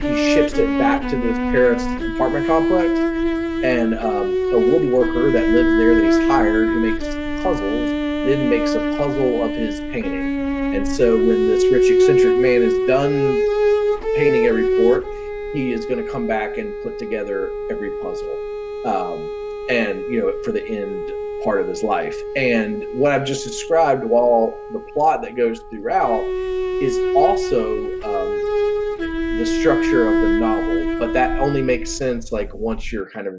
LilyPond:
\new Staff \with { instrumentName = "viola" } { \time 4/4 \tempo 4 = 60 d'8 cis'8 b4 e'2 | fis'4 e'2 d'4~ | d'2 cis'4 fis'4~ | fis'4 gis'4 a'8 fis'8 gis'4~ |
gis'1~ | gis'1~ | gis'2 fis'2 | gis'4 e'2. | }